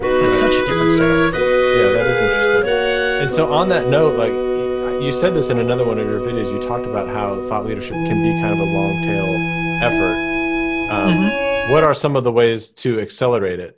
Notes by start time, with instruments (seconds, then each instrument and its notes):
0.00 tuba B3, viola D#4, clarinet F#4, oboe B4
0.66 tuba E3, viola E4, clarinet G#4
0.97 clarinet A#4, oboe C#5
1.32 tuba B3, viola F#4, clarinet B4, oboe D#5
1.98 tuba A#3, viola G#4, oboe F5
2.30 tuba G#3
2.62 tuba A#3, viola F#4, clarinet C#5, oboe F#5
3.27 tuba B3, clarinet B4, oboe D#5
7.91 tuba E3, viola E4, oboe G#5
9.88 tuba E4
10.88 tuba D#4
11.21 tuba C#4, clarinet C#5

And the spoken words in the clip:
That's right. such a different sale. Yeah that is interesting. And so on that note like you said this in another one of your videos. You talked about how thought leadership can be kind of a long tail effort. Um, mm-hmm what are some of the ways to accelerate it?